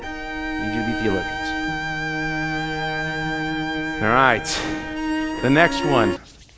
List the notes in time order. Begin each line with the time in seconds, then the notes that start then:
0.00 D#4 A#4 G5
1.67 D#3
4.52 D#4
4.96 A#5
5.39 C#4
5.78 F4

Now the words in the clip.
Need you to be theologians. All right. The next one.